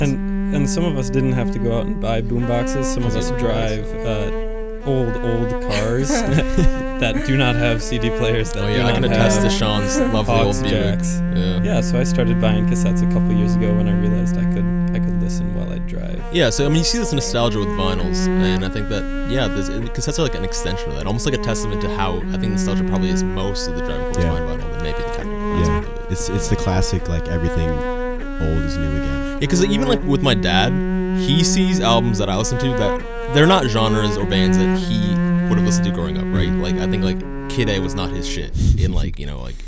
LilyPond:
\new Staff \with { instrumentName = "cello" } { \time 4/4 \tempo 4 = 50 g2 c'8 b8 a4 | b4 c'4 d'8 a8 ais8 g8 | c'8 c8 f2.~ | f4. ais4 gis8 fis8 cis'8~ |
cis'8 ais4 gis4 fis4 b8~ | b8 ais8 gis8 ais4 b4 cis'8~ | cis'8 cis8 fis2 b8 ais8 | gis8 fis8 f4 fis4 cis4 | }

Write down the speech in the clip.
And and some of us didn't have to go out and buy boom boxes. Some of us you already had drive uh, old old cars that do not have CD players. That oh do yeah, I not can attest to Sean's lovely aux old Buick. jacks. Yeah. Yeah, so I started buying cassettes a couple years ago when I realized I could I could listen while I drive. Yeah, so I mean, you see this nostalgia with vinyls, and I think that yeah, this cassettes are like an extension of that, almost like a testament to how I think nostalgia probably is mostly the driving force Yeah. behind vinyl than maybe the technical Yeah, aspect of it. it's it's know? the classic like everything old is new again. yeah, because even like with my dad, he sees albums that I listen to that they're not genres or bands that he would have listened to growing up, right? Mm. Like I think like Kid A was not his shit in like you know like